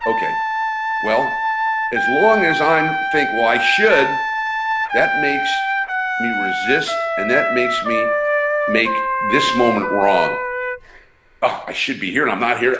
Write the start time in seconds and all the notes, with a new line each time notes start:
0.00 A5
1.94 G5
3.89 A5
4.89 G5
5.87 F#5
6.86 E5
7.84 D5
8.84 C5
9.81 B4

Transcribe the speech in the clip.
Okay, well, as long as I think, well, I should, that makes me resist and that makes me make this moment wrong. Oh, I should be here and I'm not here.